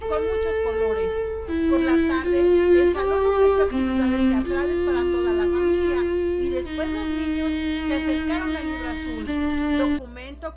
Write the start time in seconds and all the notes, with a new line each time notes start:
0.01 A4
1.48 E4
2.23 F4
2.95 G4
3.70 C4
4.45 F4
6.65 D#4
9.26 D4